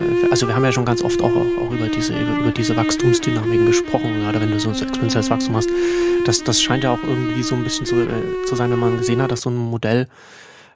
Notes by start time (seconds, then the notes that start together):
0.00 F4
0.41 G4
0.88 F4
1.70 D#4
2.11 D4
2.56 D#4
2.99 F4
3.20 D#4
3.44 F4
3.84 D#4
4.68 C4
5.54 F4
6.38 D#4
7.85 F4
8.10 F#4